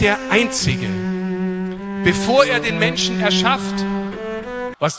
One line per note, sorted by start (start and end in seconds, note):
0.00 0.59 C4
0.60 1.77 F#3
1.77 2.36 G3
2.37 2.67 D3
2.67 2.96 E3
2.96 3.53 F#3
3.53 4.11 G3
4.15 4.43 A3
4.43 4.73 B3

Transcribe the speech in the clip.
der Einzige. Bevor er den Menschen erschafft, was